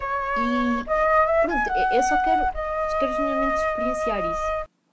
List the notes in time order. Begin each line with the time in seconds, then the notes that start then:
0.00 C#5
0.86 D#5
1.26 E5
1.49 G#5
1.67 F#5
2.54 D#5